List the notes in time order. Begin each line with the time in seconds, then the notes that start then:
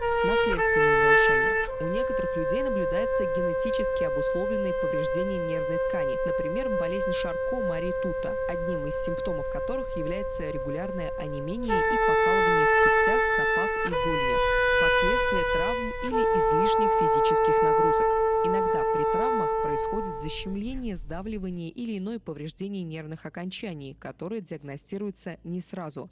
0.00 A#4
0.57 A4
1.68 C5
11.68 A4
13.91 B4
16.11 A4